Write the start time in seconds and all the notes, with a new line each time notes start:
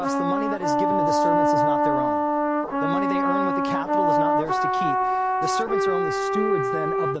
0.00 C#4
0.60 D4
2.70 C#4
3.86 D4
4.48 F#4
5.68 G4